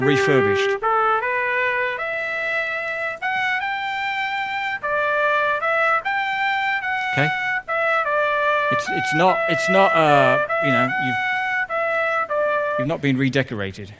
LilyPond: \new Staff \with { instrumentName = "trumpet" } { \time 4/4 \tempo 4 = 149 g'2 a'4 b'4~ | b'4 e''2. | fis''4 g''2. | d''2 e''4 g''4~ |
g''4 fis''2 e''4 | d''2 fis''4 e''4~ | e''4 d''4 e''4 fis''4~ | fis''4 e''4. d''4. | }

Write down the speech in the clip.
refurbished. Okay? It's, it's not, it's not uh, you know, you've, you've not been redecorated.